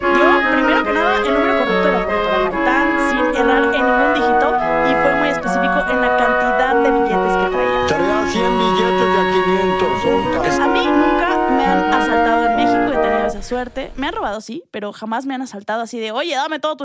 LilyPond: <<
  \new Staff \with { instrumentName = "flute" } { \time 4/4 \tempo 4 = 144 cis''4 dis''2 e''4 | dis''2 cis''2~ | cis''4 dis''8 e''8 fis''4 e''4~ | e''4 cis''4 dis''4. e''8 |
fis''2 gis''2 | ais''1~ | ais''4 f''8 fis''8 gis''4 fis''4~ | fis''4 f''2 dis''4 | }
  \new Staff \with { instrumentName = "oboe" } { \time 4/4 gis'4. ais'8 c''4 cis''4~ | cis''4 c''4 gis'2 | fis'2. gis'4~ | gis'4 fis'2.~ |
fis'4 ais'4 dis''4 cis''4~ | cis''1~ | cis''4 gis'8 ais'8 b'4 ais'4~ | ais'2~ ais'8 gis'8 g'4 | }
  \new Staff \with { instrumentName = "clarinet" } { \time 4/4 f'4 dis'4 gis'2 | a'4 gis'8 fis'8 e'4. dis'8 | cis'4 b2.~ | b4 ais4 b2 |
cis'4 fis'2 f'4 | fis'1 | cis'8 dis'8 f'2. | dis'2 d'4 ais4 | }
  \new Staff \with { instrumentName = "bassoon" } { \time 4/4 cis'4 c'4 gis4 cis'4 | fis4 gis4 cis4 cis'8 b8 | ais4 b4 dis4 e4~ | e4 fis4 b2 |
ais4 fis4 b4 cis'4 | fis2.~ fis8 gis8 | ais8 b8 cis'4 d'4 dis'4 | fis8 gis8 ais4 ais,4 dis4 | }
>>